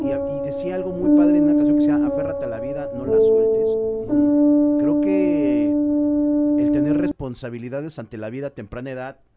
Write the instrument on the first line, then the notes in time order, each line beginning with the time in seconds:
tuba
0.00 C#4
1.03 D4
2.04 C#4
3.06 A3
4.09 D4